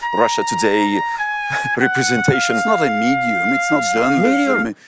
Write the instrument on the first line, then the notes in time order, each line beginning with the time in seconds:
trumpet
0.00 A#5
1.18 G#5
1.79 F#5
2.33 F5